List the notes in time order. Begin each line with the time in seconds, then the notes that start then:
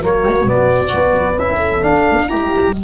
0.00 F#3 A#3 F#4 C#5
0.43 B2 B3 D5
0.88 F#4 B4
0.94 B3
1.36 C#4 E4 E5
1.56 A4
1.82 D4 F5
2.28 E4 G4 A#5